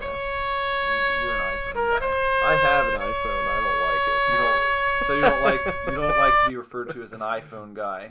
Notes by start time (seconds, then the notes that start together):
0.00 C#5
1.75 A#4
2.00 C5
2.99 C#5
6.01 D5